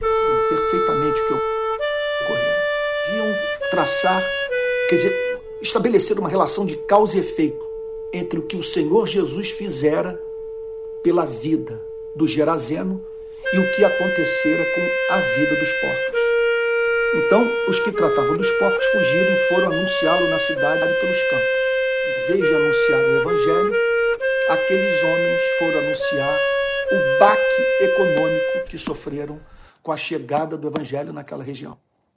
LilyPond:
\new Staff \with { instrumentName = "clarinet" } { \time 4/4 \tempo 4 = 67 a'2 d''2 | cis''4 b'4 a'2~ | a'1~ | a'2. c''4~ |
c''2 ais'2 | gis'8 ais'8 c''4 cis''4 c''4~ | c''4 ais'4 gis'8 ais'8 c''4~ | c''4 cis''4 c''2 | }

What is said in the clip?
Viram perfeitamente o que ocorrera podiam traçar, quer dizer, estabelecer uma relação de causa e efeito entre o que o Senhor Jesus fizera pela vida do Gerazeno e o que acontecera com a vida dos porcos. Então, os que tratavam dos porcos fugiram e foram anunciá-lo na cidade e pelos campos. Em vez de anunciar o evangelho, aqueles homens foram anunciar o baque econômico que sofreram com a chegada do evangelho naquela região.